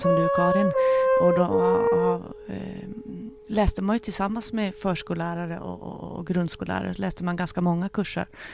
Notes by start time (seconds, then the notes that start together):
0.01 C#5
0.73 C5
1.50 A#4
2.21 G#4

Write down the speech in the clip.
som du Karin. Och då har, ehm, läste man ju tillsammans med förskollärare och, och, och grundskollärare. läste man ganska många kurser.